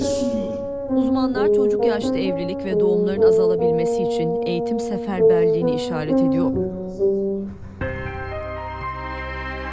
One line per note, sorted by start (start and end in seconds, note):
0.00 0.88 C#4
0.88 1.33 C4
1.35 1.79 G#3
1.79 2.01 A#3
2.02 2.24 C4
2.24 2.69 C#4
2.69 3.14 G#3
3.17 3.58 A3
3.58 5.16 A#3
5.17 5.60 A3
5.60 6.05 B3
6.08 6.53 C4
6.54 6.98 F#3
6.98 7.43 G3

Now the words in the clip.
sunuyor. Uzmanlar çocuk yaşta evlilik ve doğumların azalabilmesi için eğitim seferberliğini işaret ediyor.